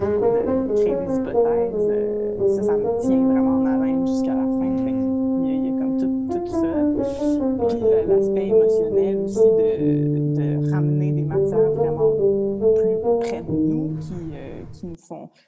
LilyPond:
\new Staff \with { instrumentName = "tuba" } { \time 4/4 \tempo 4 = 138 gis8 ais8 c'8 gis8 cis'8 c'8 ais4 | gis4. g8 gis8 ais8 c'4~ | c'1~ | c'2~ c'8 f'8 e'8 d'8 |
cis'8 d'8 c'8 ais8 a8 g4 a8~ | a8 g4 a4 d4.~ | d2 g8 a8 ais8 a8 | g4 a4 ais4 dis4 | }